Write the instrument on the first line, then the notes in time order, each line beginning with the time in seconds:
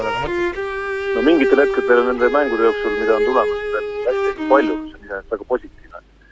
violin
0.00 A#4
0.26 F4
0.55 G4
2.19 G#4
4.09 G4
4.37 D#4